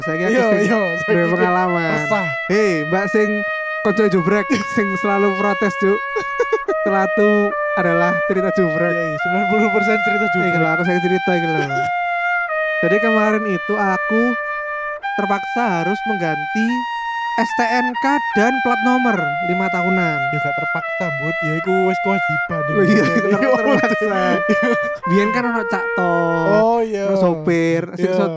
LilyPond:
\new Staff \with { instrumentName = "trumpet" } { \time 4/4 \tempo 4 = 72 dis''2 e''4 dis''4~ | dis''4 cis''2. | dis''4 d''4 dis''4 f''4~ | f''4 g''4 f''4 dis''4 |
d''2 g''2 | ais''4 a''8 ais''8 g''4 f''4~ | f''4 e''4 f''4 d''4 | dis''4 d''4 c''8 ais'4. | }